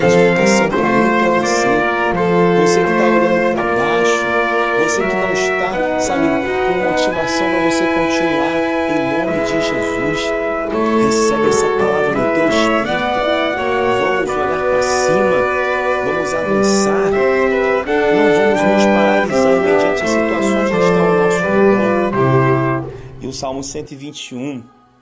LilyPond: <<
  \new Staff \with { instrumentName = "trumpet" } { \time 4/4 \tempo 4 = 84 f''4 c''4 d''4 c''4~ | c''4 d''2 e''4 | fis''2 gis''2~ | gis''4 e''2 cis''4~ |
cis''8 d''8 e''4 fis''2 | d''1 | e''4 fis''4 g''4 e''4~ | e''4 d''2 c''4 | }
  \new Staff \with { instrumentName = "violin" } { \time 4/4 a'8 ais'8 c''4. ais'8 a'4 | c''4 ais'2. | b'1~ | b'2. a'4~ |
a'4 b'8 cis''8 d''4 cis''4 | b'1 | c''8 b'8 a'4 b'4 g'4 | c''2 b'4 g'4 | }
  \new Staff \with { instrumentName = "horn" } { \time 4/4 c'4 f'2.~ | f'2. fis'4 | dis'8 e'8 fis'8 dis'8 e'2~ | e'1 |
fis'4 e'4 b8 e'8 fis'4~ | fis'2. g'4~ | g'4 d'2 c'8 d'8 | e'4 a'4 g'8 f'8 e'4 | }
  \new Staff \with { instrumentName = "double bass" } { \time 4/4 f8 g8 a4 ais4 f4 | a4 ais2 fis4 | b8 cis'8 dis'8 b8 e'2~ | e'4 gis2 a4 |
gis8 fis8 gis8 a8 b4 ais4 | b2. g4 | c'4 d'4 g4 c'8 b8 | a8 g8 f4 g4 c4 | }
>>